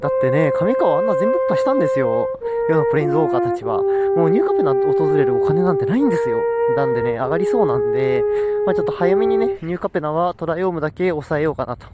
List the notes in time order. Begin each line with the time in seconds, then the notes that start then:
0.00 C5
2.41 A#4
2.99 F4
3.61 G4
5.98 A#4
7.22 G#4
8.98 G4